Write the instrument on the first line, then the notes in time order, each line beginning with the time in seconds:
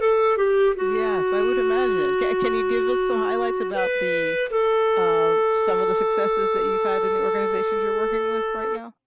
clarinet
0.00 A4
0.37 G4
0.75 F#4
3.74 B4
4.50 A4